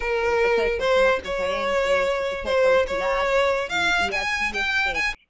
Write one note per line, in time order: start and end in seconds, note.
0.00 0.79 A#4
0.79 1.20 C5
1.24 2.45 C#5
2.45 2.86 C5
2.87 3.69 C#5
3.69 4.10 F5
4.11 4.52 G#5
4.53 4.94 G5
4.94 5.14 G#5